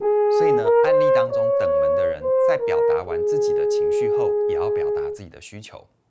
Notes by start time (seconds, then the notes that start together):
0.00 G#4
0.64 A#4
0.85 C5
1.29 C#5
2.20 C5
2.59 A#4
3.06 G#4